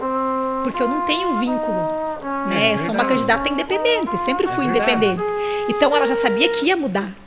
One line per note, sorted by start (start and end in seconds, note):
0.00 0.73 C4
0.73 1.45 F4
1.45 2.20 D#4
2.20 2.94 C#4
2.97 3.31 C4
3.31 3.67 C#4
3.70 4.05 D#4
4.05 4.42 F4
4.45 5.17 F#4
5.17 5.90 G#4
5.90 6.64 A#4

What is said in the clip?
Porque eu não tenho vínculo. Né? É, eu sou uma candidata independente, sempre fui é independente. Então ela já sabia que ia mudar.